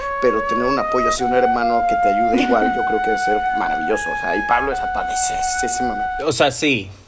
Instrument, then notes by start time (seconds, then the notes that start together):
flute
0.00 C#5
0.77 D#5
1.18 F#5
1.59 F5
2.35 F#5
3.90 G#5
4.69 F#5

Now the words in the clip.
pero tener un apoyo así, un hermano que te ayude igual, yo creo que debe ser maravilloso. O sea, y Pablo es atadecísima. O sea, sí.